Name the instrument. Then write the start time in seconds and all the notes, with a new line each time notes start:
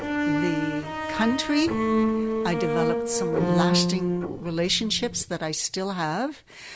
double bass
0.00 D4
0.83 D#4
1.69 A3
2.50 A#3
3.38 F3